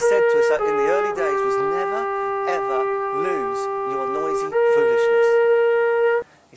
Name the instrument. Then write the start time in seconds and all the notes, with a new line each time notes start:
trombone
0.00 A#4
0.58 G#4
1.15 G4
4.51 A#4